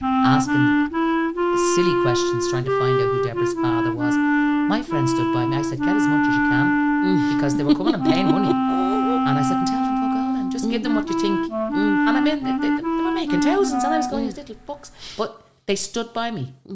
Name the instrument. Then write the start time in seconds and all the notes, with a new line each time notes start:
clarinet
0.01 C4
0.45 D4
0.90 E4
1.33 F4
2.64 G4
3.33 F4
3.53 E4
3.95 D4
4.87 E4
5.76 D4
7.96 C4
10.81 D4
11.04 E4
11.48 A3
11.69 D4
12.40 C4
12.57 D4
12.80 E4
13.24 D4
13.58 C4
13.68 B3